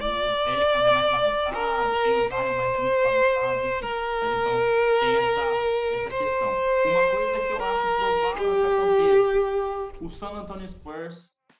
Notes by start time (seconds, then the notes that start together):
0.00 D5
1.54 A#4
2.30 C5
3.81 A#4
6.10 C5
7.59 A#4
8.38 G4